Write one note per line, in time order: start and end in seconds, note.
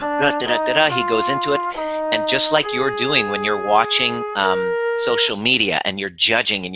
0.00 0.44 D4
0.45 0.89 D#4
0.89 1.75 F4
1.75 2.63 D#4
2.63 4.39 G#4
4.42 5.31 A#4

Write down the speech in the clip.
da da da da, he goes into it. And just like you're doing when you're watching um, social media and you're judging and